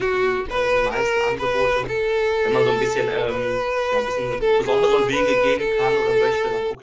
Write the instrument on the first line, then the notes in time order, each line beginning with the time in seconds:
violin
0.00 F#4
0.50 B4
0.90 A#4
1.38 B4
1.87 A4
3.28 B4
4.40 A4
4.66 G#4
5.12 B4
5.58 A4